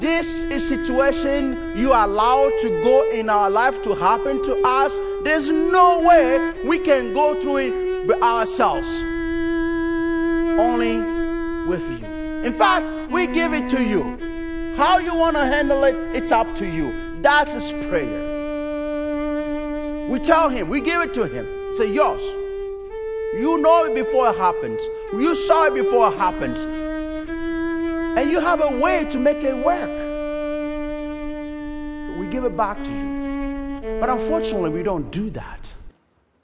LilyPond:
\new Staff \with { instrumentName = "viola" } { \time 4/4 \tempo 4 = 55 e'2 a'4 g'4~ | g'4 fis'8 e'8 fis'2 | e'2. dis'4 | b4 e'2. |
d'2. g'4~ | g'4 a'2 g'4 | dis'4 e'4 d'2~ | d'2 cis'4 a4 | }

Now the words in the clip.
this is situation you allow to go in our life to happen to us. There's no way we can go through it by ourselves, only with you. In fact, we give it to you. How you want to handle it, it's up to you. That's his prayer. We tell him, we give it to him. Say, yours. You know it before it happens. You saw it before it happens. And you have a way to make it work. So we give it back to you. But unfortunately, we don't do that.